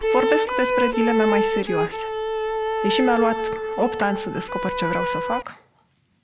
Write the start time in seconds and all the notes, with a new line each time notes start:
0.01 A4
0.47 B4
0.92 A4
1.66 G#4
1.90 A4
4.48 B4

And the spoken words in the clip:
vorbesc despre dileme mai serioase. Deși mi-a luat 8 ani să descoper ce vreau să fac,